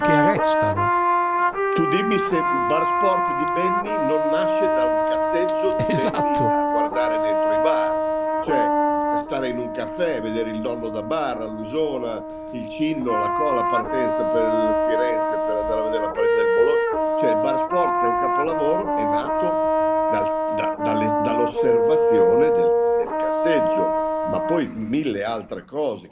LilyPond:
\new Staff \with { instrumentName = "trombone" } { \time 4/4 \tempo 4 = 78 d'8 dis'8 f'4 g'4 f'4~ | f'4 dis'2. | d'4 dis'2 d'4 | dis'1~ |
dis'4 f'4 dis'2~ | dis'4 ais'4 dis'4 f'4 | dis'8 d'8 dis'2 d'4 | ais2 dis'2 | }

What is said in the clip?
che arrestano. Tu dimmi se il bar sport di Benny non nasce da un casseggio di esatto. Benny a guardare dentro i bar. Cioè, stare in un caffè, vedere il nonno da bar, l'usona, il cinno, la cola, partenza per il Firenze per andare a vedere la parete del Bologna. Cioè il bar sport che è un capolavoro è nato dal, da, dalle, dall'osservazione del, del casteggio, ma poi mille altre cose,